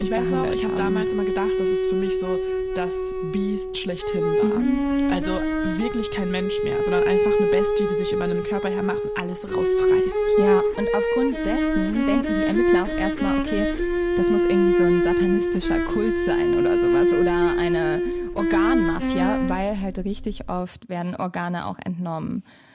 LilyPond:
\new Staff \with { instrumentName = "viola" } { \time 4/4 \tempo 4 = 98 fis'1~ | fis'2~ fis'8 gis'4 cis'8~ | cis'8 dis'4 gis'2~ gis'8~ | gis'2.~ gis'8 fis'8~ |
fis'8 gis'4 ais'4 dis'4 cis'8 | dis'8 f'8 dis'8 cis'8 dis'8 f'4.~ | f'4. e'8 f'2~ | f'2 e'4 c'4 | }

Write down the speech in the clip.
Ich weiß noch, ich habe damals immer gedacht, dass es für mich so das Beast schlechthin war. Mhm. Also wirklich kein Mensch mehr, sondern einfach eine Bestie, die sich über einen Körper hermacht und alles rausreißt. Ja, und aufgrund dessen denken die Ermittler auch erstmal, okay, das muss irgendwie so ein satanistischer Kult sein oder sowas oder eine Organmafia, weil halt richtig oft werden Organe auch entnommen.